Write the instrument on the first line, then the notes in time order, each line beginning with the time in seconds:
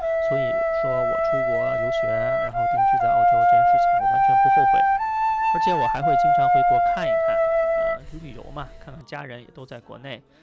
flute
0.00 E5
2.52 F5
2.76 G5
3.00 F5
3.99 G5
4.97 A5
6.00 F5
6.99 E5